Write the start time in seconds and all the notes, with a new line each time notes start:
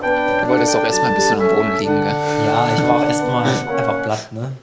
0.00 B3 D4 B4 G5
0.25 C#4
0.47 D4 A4 F#5
0.67 G5
0.90 F#3 A5
1.16 G3
1.37 A3 C#4 E5
1.83 D3 D4 F#5
2.78 D4
3.18 B3 B4
3.66 A#3 C#4 C#5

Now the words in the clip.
Du wolltest auch erstmal ein bisschen am Boden liegen, gell? Ja, ich war auch erstmal einfach platt, ne?